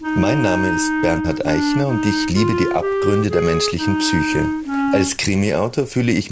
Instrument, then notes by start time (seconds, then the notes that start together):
clarinet
0.00 D#4
1.41 D4
1.85 D#4
2.32 F4
2.79 G4
3.27 G#4
3.75 D#4
4.63 C#4